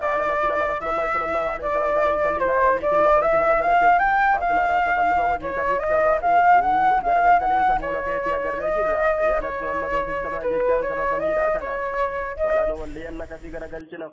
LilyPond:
\new Staff \with { instrumentName = "flute" } { \time 4/4 \tempo 4 = 150 d''2 e''2 | d''2 c''4 d''4 | e''4 f''4 g''4 f''4~ | f''4. cis''4 dis''4 f''8~ |
f''8 fis''4 f''4 fis''4 cis''8~ | cis''4. dis''2 cis''8~ | cis''2 b'4 cis''4 | dis''4 cis''2 dis''4 | }